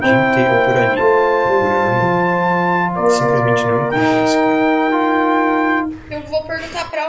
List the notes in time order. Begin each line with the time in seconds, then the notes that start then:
0.00 C4 E4 C5 G5
0.48 A#3
0.96 A3 F4 A5
1.47 G3
1.99 F3
2.95 A#3 A#4 D5
3.91 D#4 G5
3.97 D#4
4.91 F4